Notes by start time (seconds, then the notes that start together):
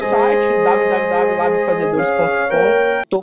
0.00 G#3 G#4 C5 D#5
1.94 C#4 C#5 F5
2.49 A#3 A#4 G5